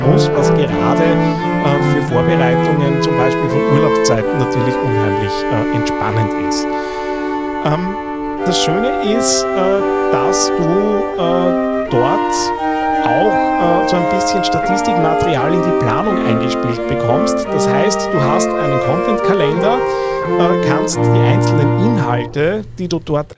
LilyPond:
<<
  \new Staff \with { instrumentName = "flute" } { \time 4/4 \tempo 4 = 86 d'4 a'2 gis'4 | b'4 c''4 b'4 a'4~ | a'1 | f''4 e''4 d''2 |
dis''4 ais''4 g''2 | f''2 dis''2 | d''4 dis''2 d''4 | c''2 ais'2 | }
  \new Staff \with { instrumentName = "violin" } { \time 4/4 a4 d'4 f'4 e'4 | gis'4 a'4 g'2 | fis'1 | g'1~ |
g'4 ais'2 c''4~ | c''4 ais'8 gis'8 g'4 f'4~ | f'4 ais'4 c''4. ais'8~ | ais'4 a'4 f'2 | }
  \new Staff \with { instrumentName = "saxophone" } { \time 4/4 f8 g8 a4 d'8 c'8 b4 | e'2 d'2~ | d'1~ | d'4 c'4 d'2 |
c'4 f'4 dis'2~ | dis'4 d'4 dis'4 c'4 | ais8 c'8 g'4 f'4. g'16 gis'16 | g'4 f'8 dis'8 d'2 | }
  \new Staff \with { instrumentName = "double bass" } { \time 4/4 d8 e8 f8 e8 f8 d8 e4~ | e4 a4 b8 c'8 d'4~ | d'1 | b4 c'4 b2 |
c'4 d'4 dis'8 d'8 c'8 ais8 | gis4 ais4 c'4 a4 | ais8 a8 g4 a4 ais4 | dis4 f4 ais,2 | }
>>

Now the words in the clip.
muss, was gerade äh, für Vorbereitungen zum Beispiel von Urlaubszeiten natürlich unheimlich äh, entspannend ist. Ähm, das Schöne ist, äh, dass du äh, dort auch äh, so ein bisschen Statistikmaterial in die Planung eingespielt bekommst. Das heißt, du hast einen Content-Kalender, äh, kannst die einzelnen Inhalte, die du dort